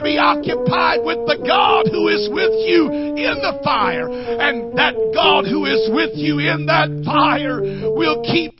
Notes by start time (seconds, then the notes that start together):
0.00 D4
0.47 B3
0.91 A#3
1.40 B3
1.67 A3
1.90 G#3
2.37 A3
2.84 D4
3.32 C#4
3.80 B3
4.25 A#3
4.72 B3
4.93 A3
5.21 G3
5.68 A3
6.13 D3
7.10 D4
7.56 G3
7.81 A3
8.03 A#3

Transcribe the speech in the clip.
be occupied with the God who is with you in the fire. And that God God who is with you in that fire will keep